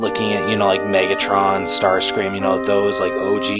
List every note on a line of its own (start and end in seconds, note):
0.00 1.19 A#3
0.00 2.37 D4
0.00 1.20 G4
0.00 0.59 D5
0.63 1.21 D#5
1.19 2.37 B3
1.19 1.78 G#4
1.19 2.39 F5
1.80 3.56 G4
2.37 3.55 C4
2.37 3.56 C4
2.37 3.56 D#5